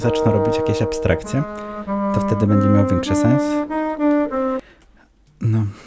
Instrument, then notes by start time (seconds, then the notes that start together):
bassoon
0.00 D#3
1.23 G#3
1.86 G3
2.46 C4
3.05 D4
3.69 D#4
3.98 D4
4.29 C4